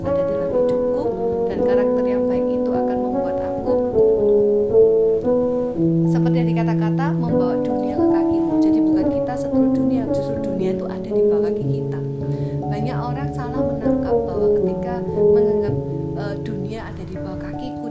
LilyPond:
\new Staff \with { instrumentName = "tuba" } { \time 4/4 \tempo 4 = 115 cis'4 b4 ais4 b4~ | b2 cis'4 b8 a8 | gis4 a4 b4 e4~ | e2 b4~ b16 e'8.~ |
e'16 dis'4 cis'4 c'4 cis'8.~ | cis'16 fis4 gis4 cis4.~ cis16~ | cis2 cis'8 c'8 ais8 gis8 | fis4 gis4 cis2 | }